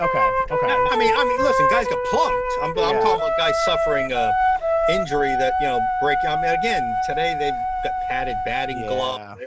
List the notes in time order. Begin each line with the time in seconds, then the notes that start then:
0.01 C5
0.49 B4
0.93 A4
1.15 B4
1.36 C5
1.83 B4
2.75 A4
3.17 E5
4.12 F#5
4.60 E5
5.04 F#5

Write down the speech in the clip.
Okay. Okay. I mean, I mean, listen, guys got plunked. I'm, I'm talking about guys suffering a injury that, you know, break. I mean, again, today they've got padded batting yeah. gloves.